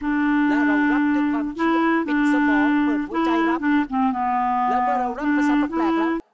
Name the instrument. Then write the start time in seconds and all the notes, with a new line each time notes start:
clarinet
0.01 D4
1.56 E4
2.04 D4
3.11 E4
3.59 D4
3.89 C4
4.11 B3
5.21 D4
5.68 E4